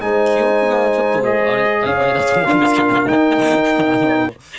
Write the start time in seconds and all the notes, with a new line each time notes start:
0.00 G#3 D#4 C5 G#5
1.23 G#4 D#5
1.84 C#4 C#5 F5
2.45 D4 F4 A#4
3.05 D#4 G5